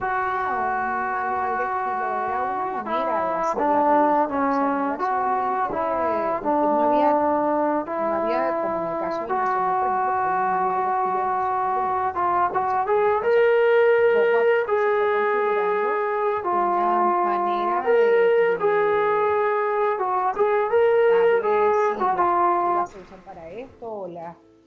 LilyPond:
\new Staff \with { instrumentName = "trombone" } { \time 4/4 \tempo 4 = 84 fis'1 | e'4 d'4 cis'4 fis'4 | e'4 d'2 e'4~ | e'4 fis'2.~ |
fis'4 f'8 fis'8 gis'8 ais'4.~ | ais'8 gis'2~ gis'8 f'4~ | f'4 ais'4 gis'2 | fis'8 gis'8 ais'4 gis'8. fis'16 f'4 | }